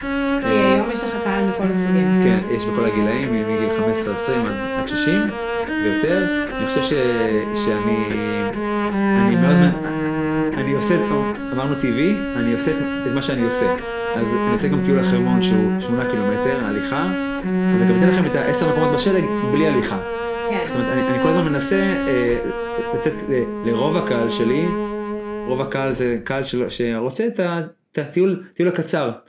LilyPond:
\new Staff \with { instrumentName = "cello" } { \time 4/4 \tempo 4 = 74 cis'8 c'8 ais4 fis4 gis4 | a4 ais8 c'8 d'8 ais8 dis'8 d'8 | c'8 ais8 gis4 ais8 gis8 g8 f8 | dis4 gis4 cis'2~ |
cis'8 b8 ais8 gis8 fis4. b8~ | b8 cis'4 fis4 b4 gis8~ | gis8 ais4 c'4 cis'4 ais8~ | ais8 gis2.~ gis8 | }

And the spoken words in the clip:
כי אה, היום יש לך קהל מכל הסוגים. כן, יש בכל הגילאים, מגיל 15-20 עד, עד 60 ויותר. אני חושב ש, שאני אני מאוד, אני עושה, אמרנו טבעי, אני עושה את, את מה שאני עושה. אז אני עושה גם טיול החרמון שהוא 8 קילומטר, ההליכה, אבל גם אתן לכם את העשר מקומות בשלג בלי הליכה. כן. זאת אומרת, אני, אני כל הזמן מנסה אה, לתת ל, לרוב הקהל שלי, רוב הקהל זה קהל של, שרוצה את, ה, את הטיול, טיול הקצר,